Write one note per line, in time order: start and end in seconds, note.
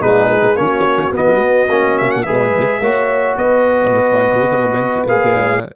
0.00 0.55 G#3
0.00 0.56 D#4
0.00 0.58 G#4
0.00 0.56 B4
0.55 1.11 A#3
0.55 1.12 C#4
0.55 2.24 F#4
0.55 1.12 C#5
1.11 1.67 B3
1.11 1.68 B3
1.11 1.98 D#5
1.68 2.24 A#3
1.68 2.25 C#4
1.98 2.11 E5
2.11 2.23 F#5
2.23 2.80 G#3
2.23 2.81 G#4
2.23 2.80 B4
2.23 3.35 E5
2.80 3.36 A#3
2.80 5.07 F#4
2.80 3.37 C#5
3.37 5.05 B3
3.37 5.60 B4
3.37 5.05 D#5
5.06 5.34 A#3
5.06 5.60 G#4
5.06 5.60 F5
5.35 5.60 G#3